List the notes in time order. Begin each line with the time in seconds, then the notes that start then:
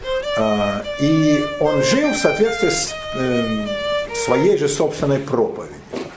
0.03 C5
0.22 D5
0.41 D#5
0.84 D5
1.64 C5
2.03 G5
2.44 F5
2.87 D#5
3.65 D5
4.09 A#4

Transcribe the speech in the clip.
Э, и он жил в соответствии с эм, своей же собственной проповедью.